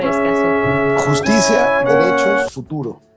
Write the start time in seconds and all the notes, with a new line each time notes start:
0.00 C#4 G#4 E5
0.64 C#3
1.22 C#4 E4 C#5 G#5
1.83 A#3 C#4 F#5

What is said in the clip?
de Escazú? Justicia, derechos, futuro.